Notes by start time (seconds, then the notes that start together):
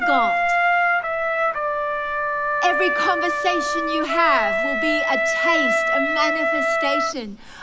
0.00 F5
1.02 E5
1.54 D5
4.08 E5